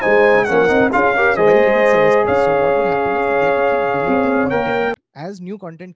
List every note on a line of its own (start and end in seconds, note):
0.00 0.49 G#3
0.00 0.46 D#4
0.00 0.45 C5
0.00 0.44 G#5
0.44 0.69 A#3
0.44 0.67 C#4
0.44 0.92 A#4
0.44 0.89 F#5
0.67 0.92 C4
0.67 0.90 D#4
0.92 1.37 C#4
0.92 1.14 F4
0.92 1.15 G#4
0.92 1.36 F5
1.16 1.36 G4
1.16 1.37 A#4
1.36 2.27 G#3
1.36 4.50 G#4
1.36 2.25 C5
1.36 2.25 D#5
2.25 4.06 C#4
2.25 4.94 C#5
2.25 4.49 F5
4.07 4.51 C4
4.49 4.94 A#3
4.49 4.94 A#4
4.49 4.94 G5